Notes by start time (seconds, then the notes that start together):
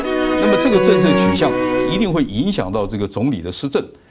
0.00 B3 D#4 F#4 D#5
0.37 B4
0.55 E4
0.70 F#3 F#4 C#5
1.04 C#4 A#4
1.38 B2 D#4 F#4 B4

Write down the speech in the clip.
那么这个政策取向一定会影响到这个总理的施政。